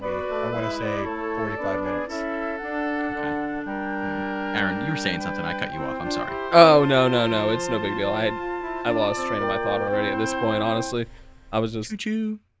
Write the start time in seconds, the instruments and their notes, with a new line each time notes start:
0.00 bassoon B3, clarinet F#4, oboe B4, flute D5
0.29 bassoon A3
0.51 bassoon G#3, clarinet E4, flute E5
0.80 flute D5
1.03 bassoon A3, oboe A4, flute C#5
1.56 bassoon B3, clarinet D4, flute D5
1.83 oboe G#4
2.06 bassoon C#4, clarinet E4, oboe A4, flute E5
2.57 clarinet D4, bassoon D4, flute F#5
3.13 bassoon D3
3.64 bassoon G3, oboe A#4, flute G5
5.19 oboe B4
5.71 bassoon C4, clarinet E4, oboe C5
5.99 bassoon D4, clarinet F4
6.26 bassoon E4, clarinet G4
6.51 bassoon C4, clarinet E4
6.76 clarinet F4, bassoon F4, flute A5
7.30 bassoon F3
8.34 bassoon F4
8.60 bassoon E4
8.85 bassoon D4, oboe D5
9.15 bassoon C4
9.37 bassoon A#3, flute G5
9.89 bassoon C4, clarinet E4, oboe C5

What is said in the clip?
me, I want to say, 45 minutes. Okay. All right. Aaron, you were saying something. I cut you off. I'm sorry. Oh no, no, no. It's no big deal. I I lost train of my thought already at this point, honestly. I was just Choo choo.